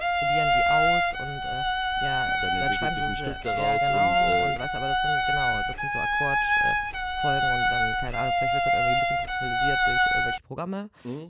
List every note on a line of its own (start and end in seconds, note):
0.00 1.13 F5
1.13 3.44 F#5
3.45 4.58 F5
4.58 5.74 F#5
5.77 6.92 G#5
6.93 8.08 F#5
8.12 9.27 F5
9.27 10.38 F#5